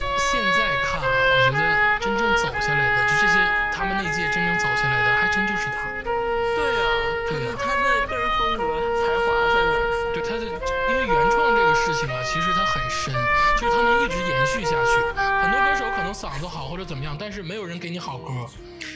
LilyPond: \new Staff \with { instrumentName = "oboe" } { \time 4/4 \tempo 4 = 119 cis''2 c''4 gis'4 | ais'4 gis'2~ gis'8 g'8 | gis'1 | ais'2. cis''4 |
dis''4 ais'2.~ | ais'4 c''4 ais'2 | dis''2 d''4 ais'4 | c''4 ais'4 g'2 | }